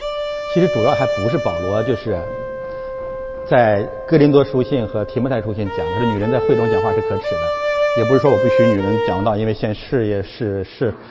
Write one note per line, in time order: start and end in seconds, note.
0.00 2.05 D5
2.05 5.65 C5
5.65 6.16 A#4
6.21 7.23 A4
7.23 8.25 D5
8.25 8.77 C5
8.78 9.30 A#4